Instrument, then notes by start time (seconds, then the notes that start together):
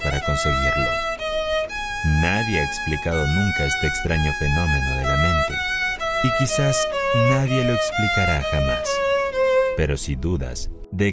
violin
0.00 E5
0.11 F#5
0.21 E5
1.18 D#5
1.69 G#5
3.11 F#5
4.09 G#5
5.03 E5
5.49 F#5
5.99 E5
6.48 D#5
6.92 C#5
7.47 D#5
7.91 F5
8.40 D#5
8.85 C#5
9.32 C5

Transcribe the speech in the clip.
para conseguirlo. Nadie ha explicado nunca este extraño fenómeno de la mente, y quizás nadie lo explicará jamás. Pero si dudas de